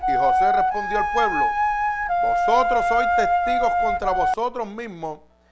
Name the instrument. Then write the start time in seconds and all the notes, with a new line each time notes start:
flute
0.00 F#5
0.70 G#5
2.08 F5
4.01 F#5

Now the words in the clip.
Y José respondió al pueblo, vosotros sois testigos contra vosotros mismos